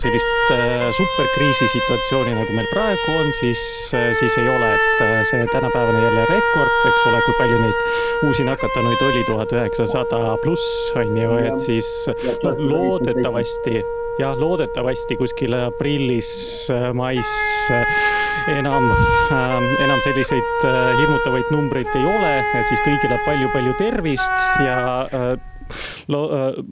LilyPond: \new Staff \with { instrumentName = "oboe" } { \time 4/4 \tempo 4 = 77 ais'4 c''2 ais'4~ | ais'4 a'2 ais'4~ | ais'2. c''4 | ais'1~ |
ais'1~ | ais'2 gis'2 | ais'4 c''4 ais'2 | gis'2. fis'4 | }